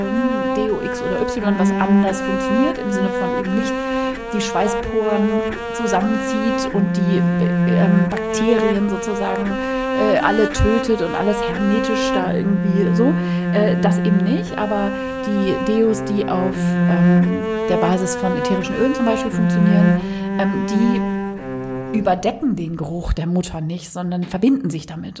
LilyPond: \new Staff \with { instrumentName = "cello" } { \time 4/4 \tempo 4 = 87 c'4 b4 g4 c'4 | b4 c'4 ais4 a4 | ais8. c'4 f2 a16~ | a8. ais4 c'4 d'8 c'8 ais16~ |
ais8. c'4 f2~ f16~ | f4 c'2 c4 | f4 a4 b4 c'4 | f4 g2 c4 | }